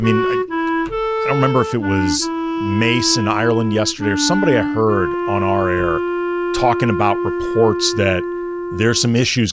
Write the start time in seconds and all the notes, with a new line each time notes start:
0.01 F#4
0.47 E4
0.88 A4
1.78 D4
2.18 E4
3.98 D4
4.84 F4